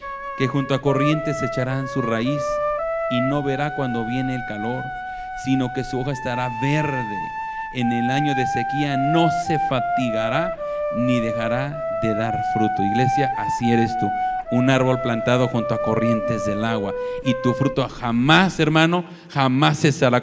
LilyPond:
\new Staff \with { instrumentName = "flute" } { \time 4/4 \tempo 4 = 108 cis''4. d''8 e''4 cis''4 | d''4 e''4 fis''2~ | fis''2. a''4~ | a''2 g''2 |
f''4 g''8 f''8 e''4 d''4~ | d''4 e''4 fis''4 g''4 | a''8 g''8 fis''4 e''2 | d''2 b'4 c''4 | }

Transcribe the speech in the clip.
que junto a corrientes echarán su raíz y no verá cuando viene el calor, sino que su hoja estará verde. En el año de sequía no se fatigará ni dejará de dar fruto. Iglesia, así eres tú, un árbol plantado junto a corrientes del agua. Y tu fruto jamás, hermano, jamás cesará.